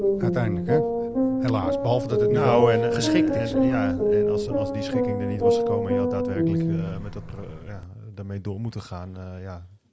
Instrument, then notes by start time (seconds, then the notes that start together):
tuba
0.00 G3
0.21 F3
0.67 A#3
1.14 C4
1.63 C#4
2.09 G#3
2.57 A#3
3.02 D#4
3.28 C#4
3.53 C4
3.98 G#3
4.50 C#4
4.91 B3
5.41 A#3
5.88 B3
6.35 E3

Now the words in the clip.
uiteindelijk, hè? Helaas. Behalve dat het nu wel en, eh, geschikt en, is. zeg maar. Ja, en als, als die schikking er niet was gekomen en je had daadwerkelijk eh, met dat ja, daarmee door moeten gaan, eh, ja,